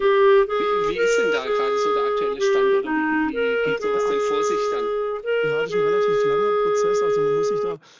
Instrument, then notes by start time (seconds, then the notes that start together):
clarinet
0.00 G4
0.46 G#4
0.94 A#4
1.43 G#4
2.37 G4
2.83 D#4
3.32 A#4
3.79 G#4
5.23 A#4
5.69 G#4